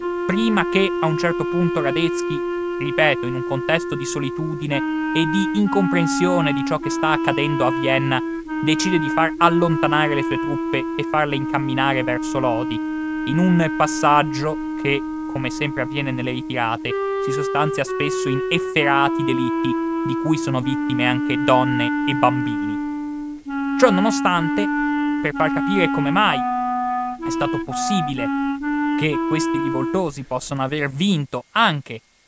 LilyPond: \new Staff \with { instrumentName = "clarinet" } { \time 4/4 \tempo 4 = 64 f'1~ | f'4 dis'4 cis'4~ cis'16 e'8.~ | e'4 dis'4 e'2 | dis'1~ |
dis'2 g'4 fis'4 | e'2 d'2~ | d'4 cis'4 d'4 cis'4 | b4 e'8 b8 cis'8 d'8 e'4 | }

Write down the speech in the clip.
prima che a un certo punto Radetzky, ripeto, in un contesto di solitudine e di incomprensione di ciò che sta accadendo a Vienna, decide di far allontanare le sue truppe e farle incamminare verso Lodi, in un passaggio che, come sempre avviene nelle ritirate, si sostanzia spesso in efferati delitti di cui sono vittime anche donne e bambini. Ciò nonostante, per far capire come mai è stato possibile che questi rivoltosi possano aver vinto anche